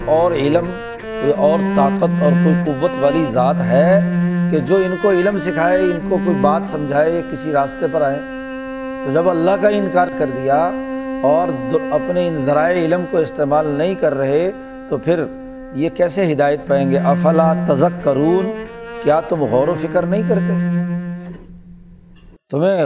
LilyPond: \new Staff \with { instrumentName = "cello" } { \time 4/4 \tempo 4 = 90 ais,4 ais8 a8 g4 f4 | c'4 f2 f'4 | d'4 g4 c'2~ | c'1~ |
c'1~ | c'1~ | c'4 f2 a4 | ais4 dis4 f2 | }